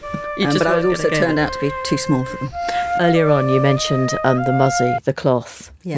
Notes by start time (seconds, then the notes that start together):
0.01 D5
1.24 C5
2.51 F5
3.14 D5
3.75 D#5
4.37 F5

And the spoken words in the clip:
Um, but I was also turned out to be too small for them. Earlier on, you mentioned um, the muzzy, the cloth, Yeah.